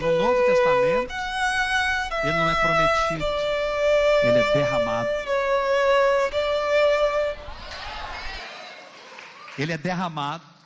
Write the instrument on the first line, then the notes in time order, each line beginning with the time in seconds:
violin
0.00 B4
1.09 F#5
2.10 E5
3.19 D5
5.26 C#5
6.32 D5